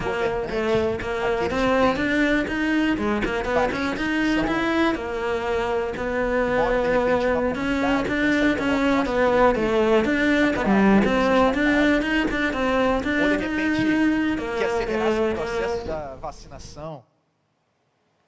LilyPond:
\new Staff \with { instrumentName = "cello" } { \time 4/4 \tempo 4 = 121 ais4 a4 ais4 c'4 | d'4 dis'4 gis8 ais8 b8 cis'8 | dis'4 e'4 ais2 | b2.~ b16 cis'8.~ |
cis'16 d'4 cis'4 b4 a8.~ | a16 d'4 b16 g8. c'4 d'8.~ | d'16 dis'8 d'8 c'4 d'8. dis'4~ | dis'4 ais4 a4 ais4 | }